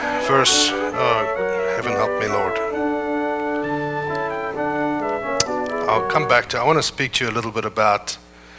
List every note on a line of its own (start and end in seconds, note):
0.00 0.22 B3
0.00 0.23 D4
0.00 0.46 B4
0.00 0.45 G#5
0.22 0.45 C#4
0.22 0.45 E4
0.45 0.91 D4
0.45 0.68 F#4
0.45 0.69 A4
0.45 0.90 F#5
0.68 0.79 G4
0.68 0.92 B4
0.79 0.90 G#4
0.91 1.36 A3
0.91 1.36 A4
0.91 1.83 C#5
0.91 1.35 E5
1.35 1.81 F#3
1.35 1.82 A#4
1.35 1.58 F#5
1.58 1.80 E5
1.81 2.26 B3
1.81 2.03 F#4
1.81 2.30 B4
1.81 2.26 D5
2.03 2.26 G4
2.26 2.72 C#4
2.26 2.50 F#4
2.26 5.01 A4
2.26 2.71 E5
2.50 2.69 E4
2.69 4.06 D4
2.69 3.63 D4
2.69 3.63 F#5
3.63 4.08 D3
3.63 4.30 A5
4.08 4.55 C#4
4.08 4.53 E4
4.30 4.53 G5
4.55 5.21 D4
4.55 4.98 D4
4.55 5.01 F#5
4.98 5.20 G#3
4.98 5.23 B4
4.98 5.46 E5
5.21 5.45 A#3
5.21 5.44 C#4
5.21 5.46 C#5
5.45 5.91 B3
5.45 5.68 D4
5.45 5.68 F#4
5.45 5.92 D5
5.68 5.87 E4
5.68 5.91 G#4
5.87 6.33 F#4
5.87 6.38 A#4
5.87 6.37 C#5
5.93 6.39 F#3